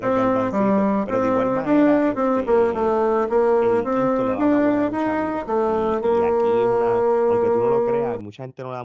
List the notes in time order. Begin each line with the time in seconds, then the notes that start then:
0.01 C4
0.51 G3
1.09 C4
1.64 D4
2.15 C4
2.46 A#3
2.73 A3
3.29 A#3
3.83 C4
4.37 D4
4.91 D#4
5.47 A3
6.01 A#3